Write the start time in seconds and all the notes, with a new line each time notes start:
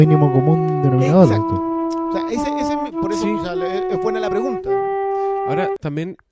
0.00 F#4
1.16 E4
2.31 D4
2.89 E4
3.47 F#4
4.62 G4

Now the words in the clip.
mínimo común denominador. de Exacto. O sea, ese, ese por eso Sí. es, buena la pregunta. Ahora, también